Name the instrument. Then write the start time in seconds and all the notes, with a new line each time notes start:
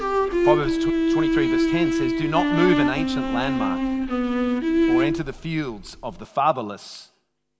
viola
0.00 G4
0.32 F4
0.64 E4
2.34 D4
2.92 C4
4.08 B3
4.62 E4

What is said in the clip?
Proverbs 23, verse 10 says, Do not move an ancient landmark or enter the fields of the fatherless,